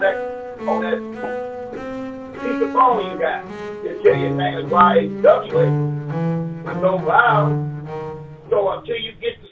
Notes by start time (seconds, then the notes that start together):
0.00 B3
0.59 A3
1.14 B3
1.76 C4
2.36 C#4
2.90 F#3
3.48 G#3
4.08 C#3
4.67 G3
5.22 G#3
5.53 D3
6.10 E3
6.71 F3
6.99 D#3
7.29 D3
7.87 D#3